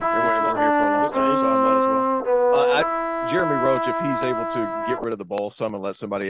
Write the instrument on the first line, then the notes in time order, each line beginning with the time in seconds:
trombone
0.00 E4
0.55 D4
1.12 C4
2.24 B3
2.78 E4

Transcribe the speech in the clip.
And we're, we're here for a long Mr. time, so I might as well. Uh, I Jeremy Roach, if he's able to get rid of the ball some and let somebody